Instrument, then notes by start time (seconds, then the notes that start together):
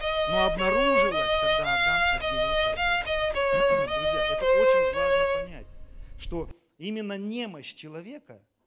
violin
0.00 D#5
0.58 C#5
1.11 D#5
1.64 F5
2.20 D#5
2.76 F5
3.05 D#5
3.34 C#5
3.87 D#5
4.40 C5
4.93 C#5